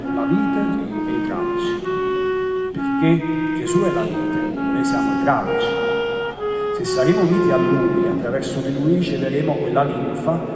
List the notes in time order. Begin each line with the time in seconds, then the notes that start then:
0.00 C#4
0.87 D#4
1.34 F4
1.81 F#4
2.72 C#4
3.17 D#4
3.62 F4
4.08 D#4
4.52 C#4
5.43 A#4
6.37 G#4
6.81 F#4
7.28 F4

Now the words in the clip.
La vita e i tralci perché Gesù è la vite, noi siamo i tralci. Se saremo uniti a Lui, attraverso di Lui riceveremo quella linfa